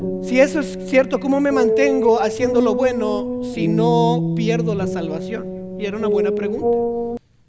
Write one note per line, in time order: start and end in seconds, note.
0.00 1.49 F#3
1.49 2.39 A3
2.39 3.56 B3
3.56 4.76 E3
4.80 5.98 F#3
5.98 6.58 G#3
6.60 7.17 A#3